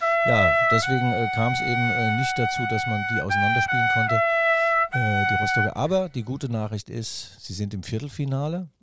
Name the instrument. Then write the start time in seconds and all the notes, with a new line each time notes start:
trumpet
0.00 E5
0.82 F#5
3.28 G5
3.68 F#5
4.08 E5
4.91 F#5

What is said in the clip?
ja, deswegen äh, kam es eben äh, nicht dazu, dass man die auseinanderspielen konnte, äh, die Rostocker. Aber die gute Nachricht ist, sie sind im Viertelfinale